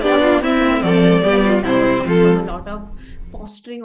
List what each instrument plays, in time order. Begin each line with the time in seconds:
0.00 cello B3, viola D4, violin G4 D5
0.21 violin F4
0.40 cello C4, viola C4, violin E4 E5
0.82 cello F3, violin A4 D5
1.21 cello G3, viola B3, violin G4
1.44 violin F4
1.61 cello C3, viola C4, violin E4 C5
2.05 cello F3, violin F4 A4